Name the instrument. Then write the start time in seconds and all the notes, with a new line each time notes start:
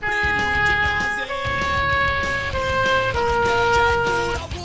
oboe
0.02 G#4
1.28 C#5
2.53 C5
3.13 A#4